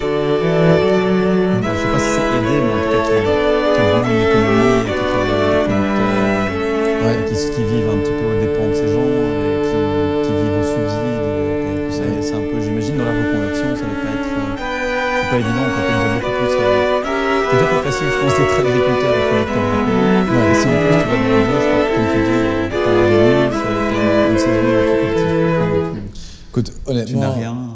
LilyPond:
<<
  \new Staff \with { instrumentName = "violin" } { \time 4/4 \tempo 4 = 74 d''2 e''4 cis''4 | d''4 e''4 d''4 e''4~ | e''4 fis''2.~ | fis''1~ |
fis''2 g''4 fis''4 | d''4 e''4 fis''8 e''8 d''4 | e''1 | d''4 e''8 d''8 c''4 b'4 | }
  \new Staff \with { instrumentName = "violin" } { \time 4/4 a'2 b'4. a'8~ | a'8 gis'8 a'8 g'8 fis'4 b'4 | a'1~ | a'1~ |
a'2 b'4 cis''4 | b'4 ais'8 b'8 cis''4 b'4~ | b'8 a'8 b'8 gis'8 a'2 | gis'8 a'8 b'4. a'4 gis'8 | }
  \new Staff \with { instrumentName = "viola" } { \time 4/4 fis'2 e'2 | d'4 cis'4 d'2 | cis'4 d'2.~ | d'1~ |
d'2. cis'4 | fis'4 g'4 fis'2 | b4 e'8 d'8 c'8 d'8 e'4 | f'4 e'2. | }
  \new Staff \with { instrumentName = "cello" } { \time 4/4 d8 e8 fis4 gis4 a4 | b4 a4 b8 a8 g4 | a4 d2.~ | d1 |
d'4 cis'4 b4 ais4 | b4 cis'8 b8 ais4 b8 a8 | gis8 fis8 gis8 e8 a8 b8 c'4 | b8 a8 gis4 a4 e4 | }
>>